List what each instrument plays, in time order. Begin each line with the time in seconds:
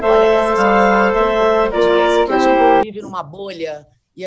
0.00 bassoon A3, clarinet A4 E5, flute C5
0.56 bassoon G3, clarinet F5
1.13 bassoon A3, clarinet E5
1.71 bassoon A#3, clarinet F4 D5, flute A#4
2.26 bassoon C4, clarinet E4 C5, flute G4
2.58 bassoon A#3